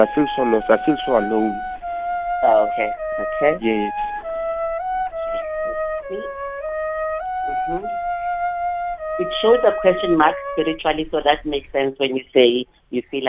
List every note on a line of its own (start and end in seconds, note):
0.00 0.58 G#5
0.58 1.78 F#5
1.80 2.97 F5
2.97 3.57 D#5
3.61 4.21 G#5
4.22 4.78 E5
4.78 5.08 F#5
5.11 5.41 E5
5.41 6.01 D#5
6.02 6.61 C#5
6.61 7.19 D#5
7.19 7.79 F#5
7.81 8.97 F5
8.97 10.17 D#5
10.19 10.79 C#5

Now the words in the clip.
I feel so lost. I feel so alone. Oh, okay. Okay. Yes. Okay. Let's see. hmm It shows a question mark spiritually, so that makes sense when you say you feel